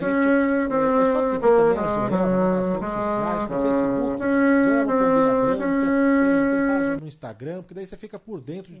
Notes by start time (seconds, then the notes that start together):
0.00 C#4
0.69 C4
1.42 A#3
1.74 G#3
2.10 F#3
2.80 G#3
3.48 C#3
4.19 C#4
4.87 C4
5.58 C#4